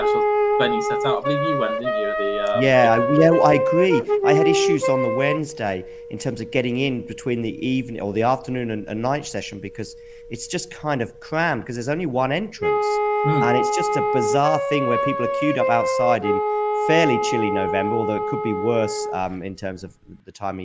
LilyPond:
\new Staff \with { instrumentName = "saxophone" } { \time 4/4 \tempo 4 = 100 gis'2 cis''4 dis''4~ | dis''8 cis''4 c''4 ais'16 gis'16 g'4 | c''4 ais'2.~ | ais'1~ |
ais'1~ | ais'4 gis'2. | cis''2 c''4 gis'4~ | gis'1 | }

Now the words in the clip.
actual venue set out. I believe you went, didn't you? The um, yeah, I, yeah, I agree. I had issues on the Wednesday in terms of getting in between the evening or the afternoon and, and night session because it's just kind of crammed because there's only one entrance. Hmm. And it's just a bizarre thing where people are queued up outside in fairly chilly November, although it could be worse um, in terms of the time of